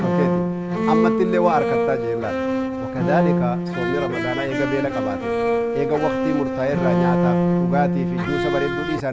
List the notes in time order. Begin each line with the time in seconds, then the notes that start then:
0.00 F3
0.75 A3
1.48 A#3
2.24 C4
2.98 F3
3.73 F4
4.11 E4
4.50 D4
4.88 C4
5.20 A#3
5.97 C4
6.72 F3
8.24 F4